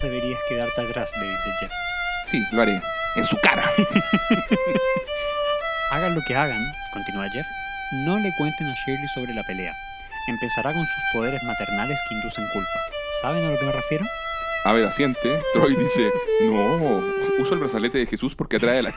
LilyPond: \new Staff \with { instrumentName = "violin" } { \time 4/4 \tempo 4 = 107 d''2 e''4 f''4 | g''8 f''8 e''4 d''4 e''4 | c''4 d''4 e''4 fis''4 | g''1~ |
g''2 a''4 g''4 | f''2 e''4 d''4~ | d''4 e''2 d''8 c''8 | b'4 a'8 b'8 g'2 | }